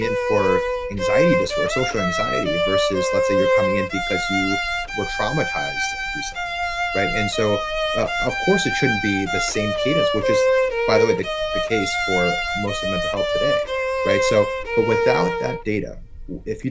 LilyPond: \new Staff \with { instrumentName = "violin" } { \time 4/4 \tempo 4 = 123 b'2 c''4 d''8 e''16 f''16 | e''4 d''4 c''2 | f''2 g''2~ | g''4 f''2 dis''4~ |
dis''8 f''8 g''2 f''8 dis''8 | d''4 c''4 ais'4 dis''4 | f''2 dis''4 d''4 | c''2 ais'2 | }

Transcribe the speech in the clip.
in for anxiety disorder, social anxiety, versus let's say you're coming in because you were traumatized recently, right? And so, uh, of course, it shouldn't be the same cadence, which is, by the way, the, the case for most of mental health today, right? So, but without that data, if you